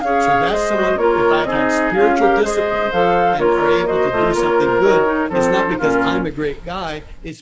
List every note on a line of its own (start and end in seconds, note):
0.00 0.50 C#4
0.00 0.74 G#4
0.00 0.52 C#5
0.00 0.48 F5
0.49 0.96 G#3
0.49 0.99 C5
0.49 0.97 D#5
0.74 0.98 F#4
0.96 1.43 A#3
0.96 1.46 F4
0.96 1.47 A#4
0.96 1.43 C#5
1.43 1.91 C4
1.43 1.96 D#4
1.43 2.19 G#4
1.43 1.91 D#5
1.93 2.42 C#4
1.93 2.19 F4
1.93 2.41 F5
2.19 2.43 G4
2.19 2.43 A#4
2.42 2.90 G#3
2.42 2.91 G#4
2.42 3.39 C5
2.42 2.91 D#5
2.91 3.37 F3
2.91 3.38 A4
2.91 3.39 F5
3.37 4.09 A#3
3.37 3.85 F4
3.37 3.87 A#4
3.37 3.86 C#5
3.86 4.10 F#4
3.86 4.34 C5
3.86 4.34 D#5
4.12 4.34 A3
4.12 4.84 F4
4.34 4.82 A#3
4.34 5.29 A#4
4.34 4.58 C#5
4.58 4.81 C5
4.81 5.30 D#3
4.81 5.05 F#4
4.81 5.29 C#5
5.05 5.29 D#4
5.29 5.78 F3
5.29 5.53 C4
5.29 5.77 A4
5.29 5.79 C5
5.53 5.65 C#4
5.67 5.79 D#4
5.77 6.28 A#2
5.77 6.27 C#4
5.77 6.25 F4
5.77 6.27 A#4